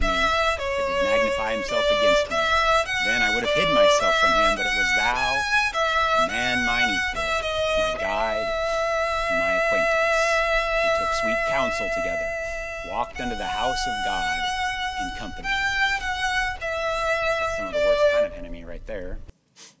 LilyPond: \new Staff \with { instrumentName = "violin" } { \time 4/4 \tempo 4 = 105 e''4 cis''2 d''4 | e''4 fis''4 d''4 e''4 | fis''4 gis''4 e''4 fis''4~ | fis''8 e''8 dis''4 e''2~ |
e''1~ | e''2. fis''4~ | fis''2. g''4 | fis''4 e''2 d''4 | }